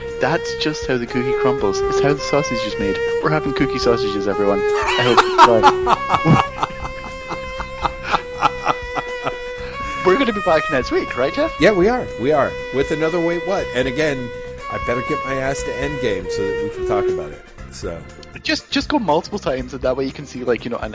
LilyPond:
\new Staff \with { instrumentName = "viola" } { \time 4/4 \tempo 4 = 111 ais'2 gis'4 g'4 | c''4 ais'4 g'2 | gis'4 fis'2 cis''4 | c''2. b'4~ |
b'2 cis''4 dis''4 | cis''2 b'2~ | b'2. cis''4~ | cis''8 b'4. ais'4 fis'4 | }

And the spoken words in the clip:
that's just how the cookie crumbles. It's how the sausage is made. We're having cookie sausages, everyone. I hope. We're going to be back next week, right, Jeff? yeah, we are, we are with another wait what, and again, I better get my ass to Endgame so that we can talk about it. So Just just go multiple times, and that way you can see like you know an